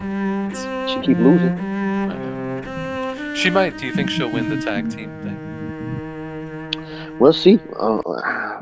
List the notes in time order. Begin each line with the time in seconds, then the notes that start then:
0.00 G3
0.52 C4
1.04 F3
1.58 G3
2.10 C3
2.65 C4
3.16 D4
3.71 D#4
4.73 D#3